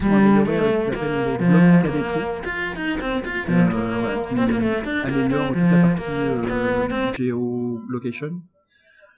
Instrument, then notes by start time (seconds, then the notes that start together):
cello
0.01 G3
0.45 A3
0.95 A#3
1.39 F3
1.85 A#3
2.44 F4
2.76 D#4
3.00 C4
3.24 F4
3.47 F3
3.71 A#3
4.36 C4
4.51 A#3
4.61 A3
4.84 D4
5.09 A#3
5.30 C4
5.54 F3
5.97 A#3
6.49 B3
6.90 C4